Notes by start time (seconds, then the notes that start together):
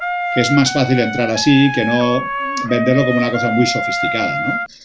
0.00 F5
0.65 F#5
1.33 G#5
2.00 C#5
2.68 D#5
3.33 F5